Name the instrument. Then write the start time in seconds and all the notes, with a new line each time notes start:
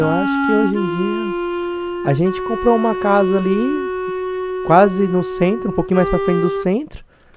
clarinet
0.00 C#4
0.72 F4
2.22 F#4
5.91 G4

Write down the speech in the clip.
Eu acho que hoje em dia a gente comprou uma casa ali quase no centro, um pouquinho mais pra frente do centro,